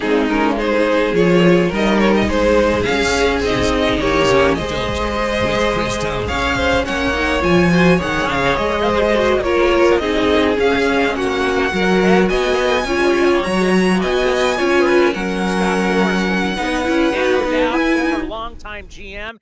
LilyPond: <<
  \new Staff \with { instrumentName = "violin" } { \time 4/4 \tempo 4 = 105 gis'8 ais'8 c''4 cis''4 dis''8 cis''16 dis''16 | c''4 f''4 dis''4 cis''4 | dis''2. f''4 | fis''4 gis''4 fis''8 f''8 dis''4~ |
dis''8 cis''4 dis''4 f''4 fis''8~ | fis''4. gis''2 ais''8~ | ais''8 gis''2 fis''4.~ | fis''2. gis''4 | }
  \new Staff \with { instrumentName = "violin" } { \time 4/4 dis'4 gis'2 ais'4 | gis'2. g'4 | c''2. cis''8 c''8 | cis''4. c''8 cis''4. c''8~ |
c''8 ais'4 gis'2 fis'8~ | fis'8 ais'4 dis''4 cis''4.~ | cis''8 dis''4 cis''8 b'8 ais'4.~ | ais'4 b'2. | }
  \new Staff \with { instrumentName = "viola" } { \time 4/4 c'8 cis'8 dis'4 f'4 dis'4~ | dis'4 cis'4 dis'4. cis'8 | gis'1 | cis'8 dis'8 f'8 fis'8 gis'2 |
fis'8 f'4 dis'4 cis'4.~ | cis'8 fis'2 f'4 fis'8~ | fis'4. f'4 cis'4.~ | cis'4 dis'8 e'8 fis'8 dis'8 e'4 | }
  \new Staff \with { instrumentName = "cello" } { \time 4/4 gis2 f4 g4 | gis4 cis'4 c'4 ais4 | gis2. cis'4 | ais4 f4 dis8 cis8 gis4~ |
gis8 ais4 c'4 cis'4 ais8~ | ais8 fis4 b4 cis'4 fis8~ | fis8 b4 cis'4 fis4.~ | fis4 b8 cis'8 dis'8 b8 e'8 dis'8 | }
>>